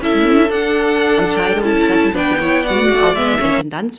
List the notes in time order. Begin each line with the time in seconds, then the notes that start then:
0.00 C#4 E4 A4 E5
0.49 D4 F#5
1.35 G5
1.61 C#4 E4 A5
2.13 B3 D4 B4 G5
2.39 E4 C#5
2.62 D5 F#5
2.69 F#4
2.89 A3
3.14 G#3 B3 E5
3.39 A#3 C#4 C#5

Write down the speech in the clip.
Team Entscheidungen treffen, dass wir im Team auch die Intendanz